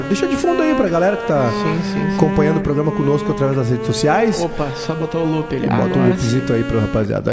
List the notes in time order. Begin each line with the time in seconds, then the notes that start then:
0.00 C#4
0.43 C4
0.89 A#3
1.34 G#3
1.76 G3
2.64 G#3
3.55 A3
4.40 A#3
5.71 F#3
6.15 C#4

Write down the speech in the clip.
Deixa de fundo aí pra galera que tá Sim, sim, sim. acompanhando o programa conosco através das redes sociais. Opa, só botar o loop ali. Bota um Agora loopzito aí pro rapaziada.